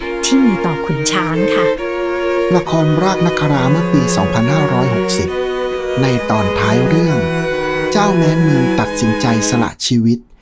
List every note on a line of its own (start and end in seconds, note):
0.00 0.88 A#3
0.00 0.88 C#4
0.00 0.87 F4
0.00 1.31 A#4
0.88 1.77 D#3
0.88 1.77 D#4
0.88 1.32 A#4
1.32 1.76 A4
1.32 1.77 C5
1.77 2.65 A#3
1.77 2.64 F4
1.77 2.64 A#4
1.77 2.65 C#5
2.64 3.52 D#3
2.64 3.53 F#4
2.64 4.40 B4
2.64 3.52 D#5
3.52 4.41 F3
3.52 4.42 G#4
3.52 5.28 C#5
4.41 5.27 F#3
4.41 6.18 F#4
4.41 5.27 A#4
5.27 5.71 B3
5.27 9.67 B4
5.27 7.04 D#5
5.74 6.18 A#3
6.18 6.60 G#3
6.18 7.07 G#4
6.60 7.04 F#3
7.06 7.50 E3
7.06 8.38 F#4
7.06 7.94 F#5
7.50 7.93 D#3
7.93 8.37 E3
7.93 9.67 G#5
8.38 8.79 F#3
8.38 8.82 E4
8.79 9.67 G#3
8.86 9.67 D#4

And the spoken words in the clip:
ที่มีต่อขุนช้างค่ะละครรากนักราเมื่อปี 2560 ในตอนท้ายเรื่อง เจ้าแม้นเมืองตัดสินใจสละชีวิต